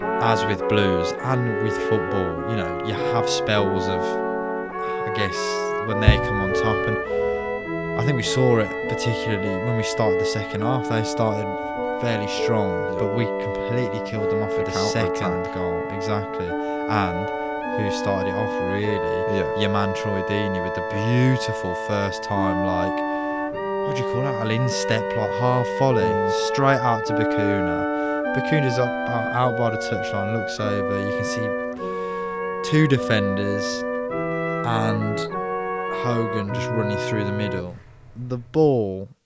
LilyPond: <<
  \new Staff \with { instrumentName = "trumpet" } { \time 4/4 \tempo 4 = 51 fis'8 gis'8 a'4 gis'4 fis'4 | cis''4 d''4 e''2~ | e''4 fis''2 e''4~ | e''2 fis''4 gis''4 |
a''1 | ais''2 a''4 fis''4 | g''4 fis''4 d''4 cis''4 | d''4 e''8 d''16 e''16 cis''4 b'4 | }
  \new Staff \with { instrumentName = "horn" } { \time 4/4 cis'4 fis'4 f'4 cis'4 | a'8 gis'8 fis'4 b'8 gis'8 a'4~ | a'2 b'2 | a'2. b'4 |
cis''2. d''4~ | d''2 cis''4 d''4~ | d''4 cis''4 b'4 ais'4 | b'4. ais'16 gis'16 ais'4 fis'4 | }
  \new Staff \with { instrumentName = "trombone" } { \time 4/4 a8 b8 cis'4. b8 a4 | fis'8 e'8 d'8 cis'8 b8 e'8 cis'8 d'8 | e'8 cis'8 d'2. | cis'2 d'2 |
e'2. fis'4 | g'4 b'4 a'2 | d'8 e'8 fis'2.~ | fis'4 g'8 cis'8 fis'8 e'8 dis'4 | }
  \new Staff \with { instrumentName = "tuba" } { \time 4/4 fis4~ fis16 gis16 a16 b16 cis'8 cis8 fis4~ | fis4 b8 a8 gis8 e8 a8 b8 | cis'8 a8 d'8 cis'8 b8 a8 g4 | a2 d'8 cis'8 b4 |
a2. d'4 | g2 a4 d'4 | b4 ais4 b4 fis4 | b4 e4 fis4 b,4 | }
>>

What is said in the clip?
as with blues and with football, you know, you have spells of, I guess, when they come on top, and I think we saw it particularly when we started the second half. They started fairly strong, Yeah. but we completely killed them off The with the second goal exactly, and who started it off really Yeah. your man Troy Deeney with the Yeah. beautiful first time, like what do you call that? An instep, like half volley, Mm. straight out to Bacuna. Bacuna's up out, by the touchline, looks over. You can see two defenders and Hogan just running through the middle. The ball